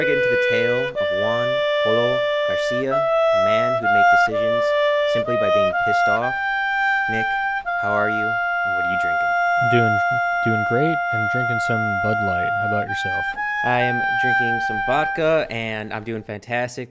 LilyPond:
\new Staff \with { instrumentName = "clarinet" } { \time 4/4 \tempo 4 = 126 b'2 d''2~ | d''2 e''2 | f''4 d''2 dis''4 | f''4 g''2. |
f''1~ | f''1~ | f''2. g''4 | gis''4 g''2. | }